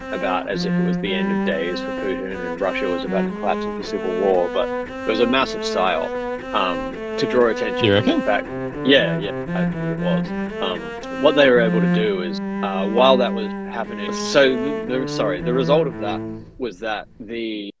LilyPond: \new Staff \with { instrumentName = "cello" } { \time 4/4 \tempo 4 = 117 c'4 f4 g4 c'4~ | c'8 b8 c'4 fis8 gis4 a8~ | a8 b4 c'4 a4 b8~ | b8 c'4 a4 b4 c'8~ |
c'8 c8 d8 e8 c8 f8 e8 f8 | g8 a8 ais8 c'4 f4 g8~ | g2. gis4 | a4 d4 e4 a,4 | }